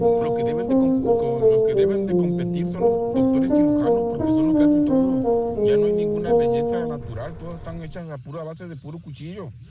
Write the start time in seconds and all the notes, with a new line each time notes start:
0.00 A#3
0.68 C4
1.05 A#3
1.39 A3
1.73 G3
2.08 F3
2.80 A#3
3.13 C4
3.49 D4
3.83 A#3
4.19 D#4
4.53 D4
4.89 C4
5.24 A#3
5.55 G#3
6.27 A#3